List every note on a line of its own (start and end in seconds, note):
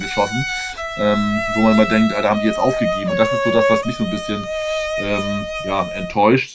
0.00 0.74 F#5
0.77 2.30 E5
2.32 3.07 D#5
3.07 3.83 C#5
3.83 6.13 D#5